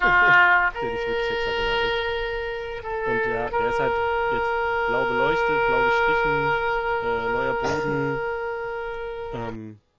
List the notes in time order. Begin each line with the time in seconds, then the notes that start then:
0.00 F4
0.74 A#4
2.82 A4
3.51 A#4